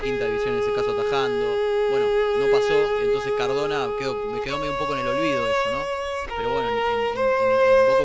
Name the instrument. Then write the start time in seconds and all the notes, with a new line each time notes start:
violin
0.00 G#4
4.48 C#5
6.29 A#4
7.16 C5